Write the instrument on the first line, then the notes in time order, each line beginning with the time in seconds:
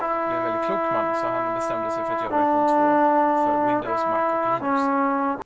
trombone
0.00 E4
2.30 D4
3.85 E4
4.61 C#4